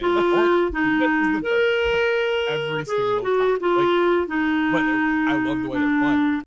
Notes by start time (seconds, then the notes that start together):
0.01 F4
0.72 D#4
1.42 A#4
2.86 G#4
3.22 F#4
3.59 F4
4.27 D#4
5.70 D4